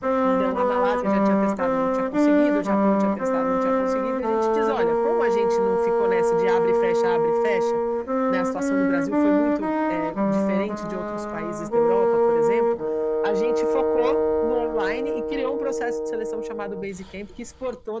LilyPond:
\new Staff \with { instrumentName = "bassoon" } { \time 4/4 \tempo 4 = 114 c'4 b4 g4 c'4 | d'4 g4 c'2 | a4 ais2.~ | ais2.~ ais16 c'8.~ |
c'16 cis'4 d'4 dis'4 g8.~ | g16 gis2 ais4.~ ais16~ | ais16 dis2.~ dis8.~ | dis1 | }